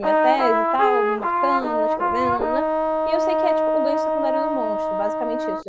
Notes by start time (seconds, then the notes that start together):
0.03 D#4
0.38 E4
0.79 G#4
1.23 F4
1.63 D#4
1.99 F4
2.41 D#4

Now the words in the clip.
minha tese e tal, marcando, escrevendo, né? E eu sei que é tipo o ganho secundário do monstro, basicamente isso.